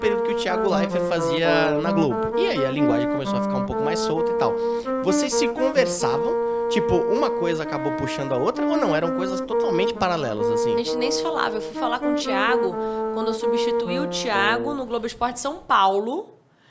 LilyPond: \new Staff \with { instrumentName = "bassoon" } { \time 4/4 \tempo 4 = 130 ais4 a8 g8 f8 e8 d4 | g8 a8 ais8 c'8 d'4 g4 | a4 ais4. c'8 d'8 ais8 | dis'8 f8 ais2.~ |
ais8 dis'2 d'4 c'8~ | c'8 ais4 gis4 ais4 dis8~ | dis4. dis'8 d'8 c'8 ais8 a8~ | a4 ais4 f4 ais,4 | }